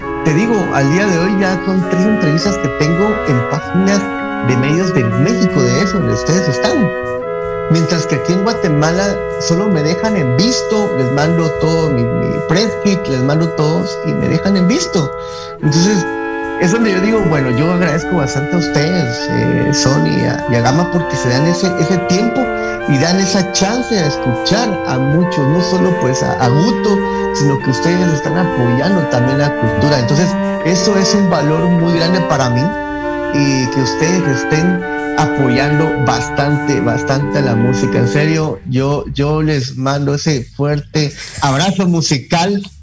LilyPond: <<
  \new Staff \with { instrumentName = "trumpet" } { \time 4/4 \tempo 4 = 50 cis''4. dis''8 e''4 fis''4 | dis''16 e''8. dis''4 e''2~ | e''1~ | e''4 gis''4 e''4 fis''4 |
a''2 f''4 g''4~ | g''4 a''4 ais''4 a''4~ | a''4 ais''2 a''4~ | a''8 g''8 fis''2 b'4 | }
  \new Staff \with { instrumentName = "horn" } { \time 4/4 gis'2 cis''2~ | cis''4 b'2.~ | b'1~ | b'4 a'2.~ |
a'4 d''2. | c''2 ais'4 a'4 | d''1 | a'2. g'4 | }
  \new Staff \with { instrumentName = "clarinet" } { \time 4/4 e'4. fis'8 gis'4 cis'4 | fis'2 gis'2~ | gis'1~ | gis'4 e'2 d'4~ |
d'4 f'2. | e'4 fis'4 g'4 f'8 e'8 | d'4 g'2~ g'8 f'8 | e'4 d'2. | }
  \new Staff \with { instrumentName = "cello" } { \time 4/4 cis4 cis'4. b8 ais8 gis8 | fis4 b4 e2~ | e1~ | e4 cis'2 d'4~ |
d'4. c'8 ais8 a8 ais4~ | ais4 a4 g4 d'8 c'8 | ais8 a8 g8 a8 ais8 c'8 d'4 | cis'4 d'4 d4 g4 | }
>>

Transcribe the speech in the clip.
te digo, al día de hoy ya son tres entrevistas que tengo en páginas de medios de México, de eso, donde ustedes están. Mientras que aquí en Guatemala solo me dejan en visto, les mando todo mi, mi press kit, les mando todos y me dejan en visto. Entonces, es donde yo digo, bueno, yo agradezco bastante a ustedes, eh, Sony y a, y a Gama, porque se dan ese, ese tiempo y dan esa chance de escuchar a muchos, no solo pues a, a Guto, sino que ustedes están apoyando también la cultura. Entonces, eso es un valor muy grande para mí y que ustedes estén apoyando bastante, bastante a la música. En serio, yo, yo les mando ese fuerte abrazo musical